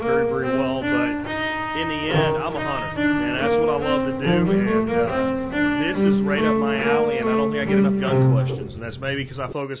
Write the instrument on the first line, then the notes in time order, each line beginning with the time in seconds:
double bass
0.00 A#3
0.42 C4
0.81 D4
1.25 D#4
2.14 D#3
2.57 D#4
2.96 D4
3.40 A#3
3.81 C4
4.25 F3
4.45 G3
4.66 A3
4.86 A#3
5.08 C4
5.52 D4
5.94 G3
6.37 A3
6.81 A#3
7.23 A3
7.66 G3
8.08 C3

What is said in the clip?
very, very well, but in the end, I'm a hunter and that's what I love to do. And, uh, this is right up my alley, and I don't think I get enough gun questions, and that's maybe because I focus